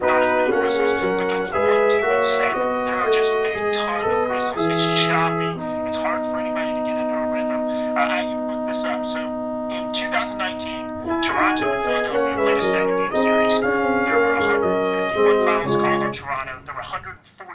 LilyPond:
<<
  \new Staff \with { instrumentName = "trumpet" } { \time 4/4 \tempo 4 = 119 b'4 fis''2 e''4~ | e''4 dis''2.~ | dis''4 e''2 fis''4~ | fis''1~ |
fis''1~ | fis''2 gis''2 | fis''8 e''8 dis''8 cis''8 dis''4 f''4~ | f''4 dis''2 cis''4 | }
  \new Staff \with { instrumentName = "horn" } { \time 4/4 fis'4. gis'8 ais'4 b'4 | cis''4 b'2.~ | b'1~ | b'1~ |
b'1~ | b'2. e''8 dis''8 | cis''8 b'8 ais'4 gis'2 | ais'2 gis'8 fis'8 f'4 | }
  \new Staff \with { instrumentName = "trombone" } { \time 4/4 dis'4 cis'2 gis'4 | fis'2. gis'4 | a'8 fis'8 gis'2 dis'4~ | dis'1~ |
dis'1~ | dis'2 e'8 fis'8 gis'4 | cis'2 dis'4 cis'4~ | cis'2 c'4 gis4 | }
  \new Staff \with { instrumentName = "tuba" } { \time 4/4 b4 ais4 fis4 gis4 | ais4 b4 a4 gis4 | b4 e2 b4~ | b1~ |
b1~ | b2 e'8 dis'8 cis'8 b8 | ais8 gis8 fis4 c'4 cis'8 c'8 | ais8 gis8 fis4 gis4 cis4 | }
>>